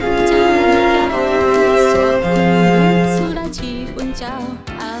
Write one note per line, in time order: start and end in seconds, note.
0.00 1.12 C#4
0.00 1.10 F4
0.00 0.55 G#4
0.00 1.09 F5
0.55 1.09 A#4
1.09 2.22 C4
1.09 2.20 G4
1.09 3.30 C5
1.09 2.18 E5
2.21 3.32 F3
2.21 3.32 G#4
2.21 3.30 F5